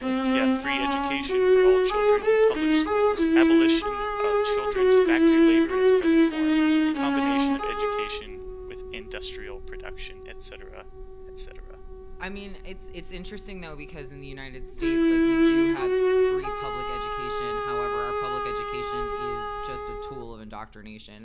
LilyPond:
\new Staff \with { instrumentName = "viola" } { \time 4/4 \tempo 4 = 95 c'4 cis'4 fis'4 gis'8 a'8 | dis'8 gis'8 e'4 gis'4. fis'8 | e'4 fis'8 e'8 dis'4 cis'4 | gis'4 fis'2.~ |
fis'1~ | fis'2.~ fis'8 e'8~ | e'4 fis'4 gis'2~ | gis'1 | }